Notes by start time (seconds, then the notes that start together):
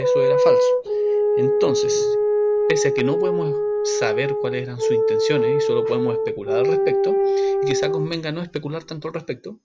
0.00 B4
0.86 G#4
4.78 A4
6.44 G4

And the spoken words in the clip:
eso era falso. Entonces, pese a que no podemos saber cuáles eran sus intenciones y solo podemos especular al respecto, y quizá convenga no especular tanto al respecto,